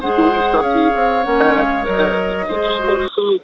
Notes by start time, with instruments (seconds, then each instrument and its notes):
0.00 bassoon G#3, clarinet G#4, oboe C5, flute F#5
0.59 bassoon C#4, oboe C#5, flute F5
0.95 bassoon C4
1.23 bassoon A#3, clarinet C#4, flute F#5
1.55 bassoon G#3, flute F5
1.82 bassoon F#3, clarinet A#4, flute D#5
2.47 bassoon G#3, clarinet G#4, oboe C5
2.79 clarinet F#4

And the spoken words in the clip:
die doen is dat die de sport veel